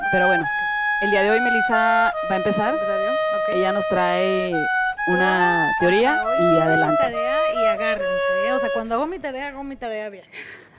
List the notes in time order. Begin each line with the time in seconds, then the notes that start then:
0.00 G5
0.42 G#5
1.28 F#5
1.70 F5
2.12 D#5
4.50 F#5
4.96 G#5
5.37 A5
5.79 G#5
6.04 F#5
6.24 E5
6.66 F#5
6.86 E5
7.12 D#5
7.54 E5
7.75 D#5
7.98 C#5